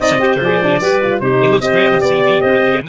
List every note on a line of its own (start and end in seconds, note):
0.00 0.40 C4
0.00 0.19 D#4
0.00 0.21 D5
0.00 0.38 D#5
0.19 0.39 G4
0.19 0.81 C5
0.40 0.80 F3
0.40 0.62 G#4
0.40 1.19 D5
0.62 0.81 D4
0.80 1.20 G3
0.80 1.01 G4
0.80 1.21 B4
1.02 1.21 F4
1.19 1.59 C3
1.19 1.59 D#4
1.19 1.62 G4
1.19 1.60 C5
1.59 2.00 C4
1.59 2.80 G4
1.59 2.01 C5
1.59 2.01 D#5
2.01 2.42 B3
2.01 2.41 D5
2.41 2.81 C4
2.41 2.81 C5
2.41 2.81 D#5